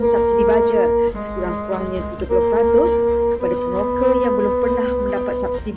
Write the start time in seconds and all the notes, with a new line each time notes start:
0.00 A#3
1.13 G#3
2.28 A#3
3.38 B3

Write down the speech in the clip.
subsidi baja sekurang-kurangnya 30% kepada peneroka yang belum pernah mendapat subsidi